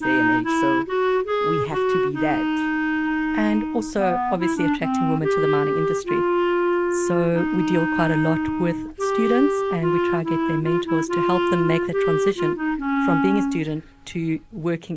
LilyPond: \new Staff \with { instrumentName = "clarinet" } { \time 4/4 \tempo 4 = 141 dis'4 e'4 fis'4 gis'4 | fis'4 dis'2.~ | dis'4~ dis'16 b4 e'8 d'8 c'8.~ | c'16 g'2 f'4.~ f'16~ |
f'4~ f'16 dis'2~ dis'8.~ | dis'4 g'2 f'4 | e'4 f'8 e'8 f'2 | g'4 f'8 dis'8 cis'2 | }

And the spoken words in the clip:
day and age. So we have to be that and also obviously attracting women to the mining industry. So we deal quite a lot with students and we try to get their mentors to help them make that transition from being a student to working